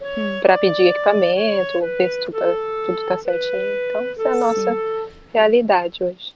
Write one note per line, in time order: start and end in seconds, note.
0.00 0.46 C#5
0.46 1.35 D5
1.35 1.81 C#5
1.81 2.27 B4
2.31 3.24 A4
3.24 4.16 B4
4.16 5.09 A4